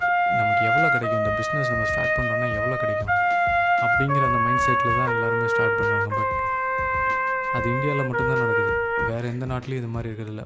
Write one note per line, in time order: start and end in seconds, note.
0.00 1.02 F5
1.02 3.06 D#5
3.07 4.08 F5
4.08 5.07 C#5
5.07 6.08 A#4
6.10 8.12 C5
8.12 9.14 A#4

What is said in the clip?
நமக்கு எவ்வளோ கிடைக்கும்? இந்த பிஸ்னஸ் நம்ம ஸ்டார்ட் பண்ணுறோன்னா எவ்வளோ கிடைக்கும்? அப்படிங்கிற அந்த மைண்ட் செட்டில் தான் எல்லாருமே ஸ்டார்ட் பண்ணுறாங்க பட் அது இந்தியாவில் மட்டும்தான் நடக்குது. வேறு எந்த நாட்டிலையும் இது மாதிரி இருக்கிறதில்ல.